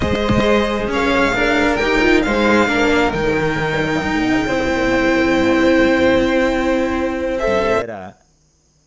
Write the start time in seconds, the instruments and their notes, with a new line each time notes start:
0.00 cello G#3, viola G#4, violin C5 D#5
0.87 cello C#4, violin C#5 F5
1.34 cello D4, violin A#4
1.75 viola G4, violin G5
1.83 cello D#4
2.00 viola F4
2.22 cello G#3, viola D#4, violin C5 F5
2.67 cello A#3, viola D4, violin A#4
3.12 cello D#3, viola D#4, violin G5
4.01 cello D#4
4.46 cello C4, viola E4, violin C5
7.38 viola A4, violin E5